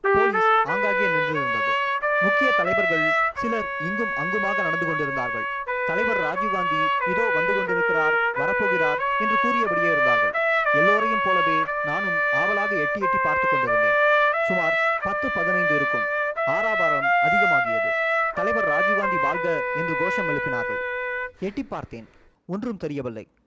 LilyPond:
\new Staff \with { instrumentName = "trumpet" } { \time 4/4 \tempo 4 = 90 g'8 a'8 b'4 cis''4 d''4 | e''4 cis''2.~ | cis''8 b'4 cis''4 b'4 ais'8~ | ais'8 b'4 cis''4 d''4 e''8 |
d''8 cis''4 d''2 c''8~ | c''8 d''4 e''4 d''4.~ | d''8 e''4 f''4 e''4 d''8~ | d''8 c''8 b'2. | }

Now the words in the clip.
போலீஸ் ஆங்காங்கே நின்றிருந்தது. முக்கிய தலைவர்கள் சிலர் இங்கும் அங்குமாக நடந்து கொண்டிருந்தார்கள். தலைவர் ராஜீவ்காந்தி இதோ வந்து கொண்டிருக்கிறார் வரப்போகிறார் என்று கூறியபடியே இருந்தார்கள். எல்லோரையும் போலவே நானும் ஆவலாக எட்டி எட்டி பார்த்து கொண்டிருந்தேன். சுமார் பத்து பதினைந்து இருக்கும். ஆறாபாரம் அதிகமாகியது. தலைவர் ராஜீவ்காந்தி வாழ்க என்று கோஷம் எழுப்பினார்கள். எட்டி பார்த்தேன். ஒன்றும் தெரியவில்லை.